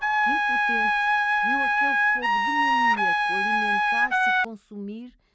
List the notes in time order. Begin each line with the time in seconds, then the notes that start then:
0.00 G#5
2.22 A#5
2.97 G#5
4.10 F#5